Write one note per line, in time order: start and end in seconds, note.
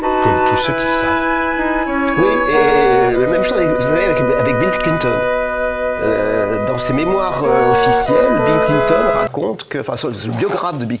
0.00 0.62 D#4
0.00 0.62 F#4
0.00 1.85 B4
0.00 0.62 A5
0.62 1.55 E4
0.62 2.46 E4
0.62 2.48 G#5
1.57 1.86 D#4
1.85 2.15 C#4
1.85 3.09 C#5
2.15 2.45 B3
2.46 3.10 A#3
2.46 8.65 F#4
2.46 3.10 F#5
3.10 7.42 B3
3.10 7.41 B4
3.10 7.43 D#5
7.41 8.04 A#3
7.41 8.03 C#5
7.41 8.05 F#5
8.05 8.36 B3
8.05 9.27 B4
8.05 8.66 D#5
8.36 8.67 A3
8.66 9.27 G#3
8.66 9.27 G#4
8.66 9.27 E5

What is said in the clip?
comme tous ceux qui savent. Oui, et, la même chose, vous savez, avec Bill Clinton. Euh, dans ses mémoires euh, officielles, Bill Clinton raconte que, enfin, le biographe de Bill